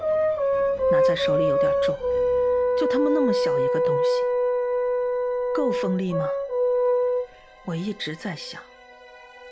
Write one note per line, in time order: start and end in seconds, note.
0.00 0.37 D#5
0.37 0.77 C#5
0.78 1.17 C5
1.17 1.97 C#5
2.00 6.09 B4
6.09 6.49 C#5
6.49 7.29 B4